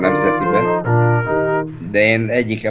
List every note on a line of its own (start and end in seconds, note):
0.00 0.17 D3
0.00 0.64 F4
0.00 0.41 A#4
0.00 0.40 D5
0.17 0.38 D#3
0.40 0.84 F3
0.40 0.82 A4
0.40 0.82 C5
0.64 0.84 D#4
0.82 1.26 A#2
0.82 1.24 D4
0.82 1.24 F4
0.82 1.67 A#4
1.24 1.68 D#3
1.24 1.66 D#4
1.24 1.68 G4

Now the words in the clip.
Nemzetibe, de én egyike